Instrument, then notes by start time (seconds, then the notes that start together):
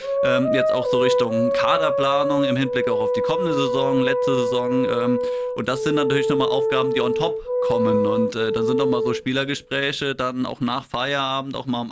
horn
0.00 C#5
0.42 D#5
0.83 B4
1.27 C#5
2.61 B4
5.70 A4
7.44 B4
8.35 A4